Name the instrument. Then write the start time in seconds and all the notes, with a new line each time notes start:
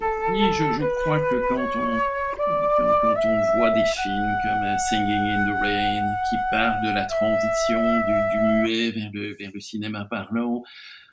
flute
0.00 A4
0.80 B4
1.56 C#5
2.37 D5
3.15 E5
3.95 F#5
7.09 E5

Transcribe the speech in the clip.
oui, je, je, crois que quand on, quand, on voit des films comme euh, Singing in the Rain qui parlent de la transition du, du muet vers le, vers le cinéma parlant,